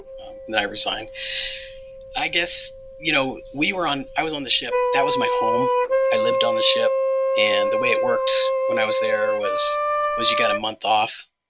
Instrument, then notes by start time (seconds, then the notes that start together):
saxophone
0.00 C5
4.69 B4
5.88 C5
9.41 D5